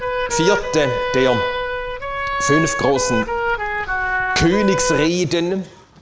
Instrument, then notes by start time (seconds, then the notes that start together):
oboe
0.00 B4
0.29 A#4
0.62 B4
2.00 C#5
2.94 B4
3.26 A#4
3.57 G#4
3.87 F#4
4.50 B4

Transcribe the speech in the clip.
vierte der fünf großen Königsreden